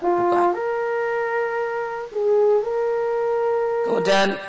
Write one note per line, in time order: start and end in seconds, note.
0.01 0.53 F4
0.53 2.11 A#4
2.12 2.62 G#4
2.62 4.20 A#4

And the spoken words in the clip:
bukan Kemudian